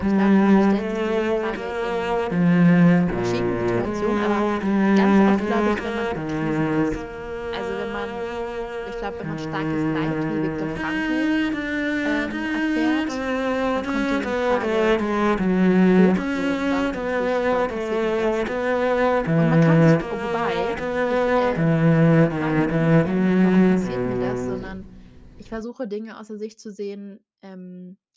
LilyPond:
\new Staff \with { instrumentName = "cello" } { \time 4/4 \tempo 4 = 78 g4 a4 ais4 f4 | ais,4 gis4 g4 gis8 ais8 | dis4 ais2. | dis2 dis'4 d'4 |
dis'4 c'4 cis'8 b8 a8 gis8 | fis4 cis'4 b4 a4 | b4 e4 ais4 b4 | e4 dis8 e8 fis4 b,4 | }